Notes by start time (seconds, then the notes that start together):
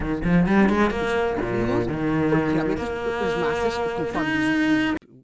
0.00 D#3
0.23 F3
0.46 G3
0.69 G#3
0.90 A#3
1.41 A#2
1.87 D#3
2.77 A#3
4.14 D#4